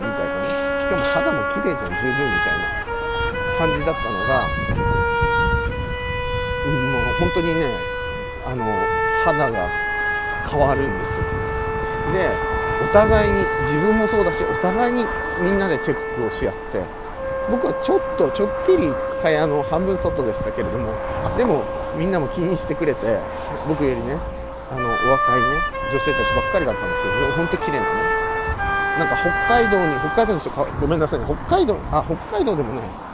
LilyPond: \new Staff \with { instrumentName = "oboe" } { \time 4/4 \tempo 4 = 63 cis'2 gis'4 ais'8 b'8 | cis''4 ais'4 b'2~ | b'4 a'4 gis'4 a'4~ | a'1~ |
a'2 c''2~ | c''1~ | c''2 d''4 c''4 | b'4 a'4 g'2 | }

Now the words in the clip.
みたいなね。しかも肌も綺麗じゃん。十分みたいな感じだったのがもう本当にねあの肌が変わるんですよ。でお互いに自分もそうだしお互いにみんなでチェックをし合って僕はちょっとちょっぴり蚊帳の半分外でしたけれどもでもみんなも気にしてくれて僕よりねあのお若いね女性たちばっかりだったんですけど本当綺麗なね。なんか北海道に北海道の人かごめんなさいね。北海道あ北海道でもね